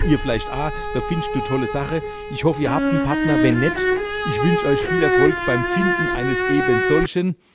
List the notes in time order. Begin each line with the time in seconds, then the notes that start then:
0.01 G#4
2.65 C#4
3.09 D#4
3.53 F4
3.75 F#4
3.96 G#4
4.86 F#4
5.29 F4
6.17 F#4